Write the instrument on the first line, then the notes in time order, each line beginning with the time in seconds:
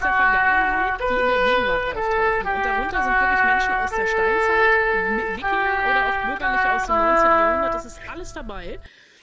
oboe
0.00 F#4
0.99 B4
1.95 A4
2.44 G4
2.92 F#4
3.90 A4
5.41 G4
6.40 F#4
6.87 E4